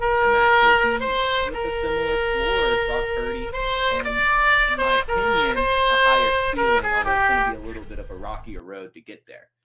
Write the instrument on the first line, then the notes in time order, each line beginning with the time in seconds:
oboe
0.00 A#4
1.00 C5
1.53 A#4
3.52 C5
4.04 D5
4.77 C5
5.08 A#4
5.55 C5
6.56 A#4
6.83 G#4
7.05 G4